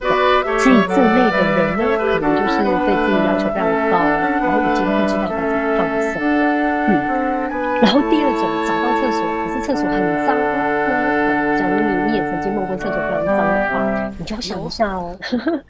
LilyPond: <<
  \new Staff \with { instrumentName = "flute" } { \time 4/4 \tempo 4 = 136 d''4 e''4 fis''4 e''4~ | e''4 fis''2 e''4~ | e''4 fis''2 e''4~ | e''2 fis''2~ |
fis''4 gis''4 a''2~ | a''2 fis''2~ | fis''1~ | fis''4 d''2 e''4 | }
  \new Staff \with { instrumentName = "oboe" } { \time 4/4 b'4 cis''4 d''2 | cis''8 b'8 a'4 b'2 | a'2 b'2 | a'1~ |
a'4 b'4 cis''2~ | cis''2 a'2~ | a'1~ | a'4 fis'4 g'2 | }
  \new Staff \with { instrumentName = "clarinet" } { \time 4/4 fis'4 g'4 a'4 b'4 | a'8 g'8 fis'8 e'8 d'2 | cis'4 d'2. | cis'2 d'2~ |
d'2 e'2~ | e'2 d'2~ | d'1~ | d'4 a4 b4 g4 | }
  \new Staff \with { instrumentName = "bassoon" } { \time 4/4 b4 a8 g8 fis4 g4 | a4 d'8 cis'8 b8 a8 g4 | a4 d'8 cis'8 b8 a8 g4 | a2 d'2 |
c'4 b4 a2~ | a2 d2~ | d1~ | d2 g4 c4 | }
>>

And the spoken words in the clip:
所以这类的人呢，可能就是对自己要求非常高，然后已经不知道该怎么放松了。嗯，然后第二种找到厕所，可是厕所很脏呢。哦，假如你你也曾经梦过厕所非常脏的话，你就要想一下哦，